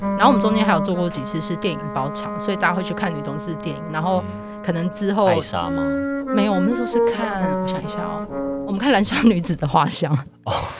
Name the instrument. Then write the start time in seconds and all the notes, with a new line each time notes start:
bassoon
0.00 G3
0.91 G#3
5.60 C#4
6.24 C4
6.48 C#4
6.70 F4
6.91 A#3
7.12 G#3
7.39 F#3
7.81 G#3
8.27 C#3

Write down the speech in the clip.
然后我们中间还有做过几次是电影包场，所以大家会去看女同志电影。然后可能之后艾莎吗？没有，我们那时候是看，我想一下哦，我们看《燃烧女子的画像》，哦，